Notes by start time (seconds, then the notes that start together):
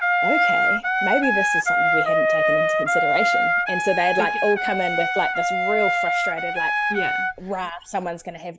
0.00 F5
0.83 F#5
1.22 G#5
1.65 F5
2.05 D#5
2.85 F5
3.65 G#5
4.56 F#5
5.35 F5
6.36 F#5
6.55 G#5
6.94 F#5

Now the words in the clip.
okay, maybe this is something we hadn't taken into consideration. And so they'd like okay. all come in with like this real frustrated, like, yeah, rah, someone's going to have